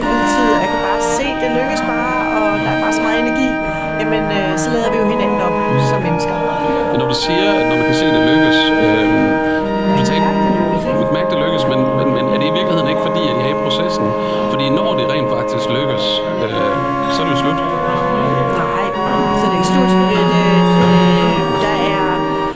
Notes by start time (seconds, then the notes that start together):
0.00 D4 F4 A#4 A#5
0.62 A#3 D4
1.21 D#4 G5
3.66 D#3
4.81 G#3 B4 G#5
6.01 A#3 D4 A#4
7.21 D#4 G5
9.61 G3 A#5
10.84 G#3 C5 G#5
16.50 C#4 F4 C#5
17.70 B3
18.34 A#3
18.93 G#3 F#4 A#5
19.51 F#3
20.12 F3 G#4
21.33 D#3 G4